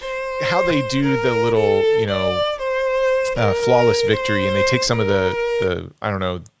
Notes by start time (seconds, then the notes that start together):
0.01 C5
1.02 A#4
1.55 A4
2.08 D5
2.58 C5
3.35 A#4
4.10 C5
4.91 A#4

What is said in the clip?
how they do the little, you know, uh, flawless victory, and they take some of the the I don't know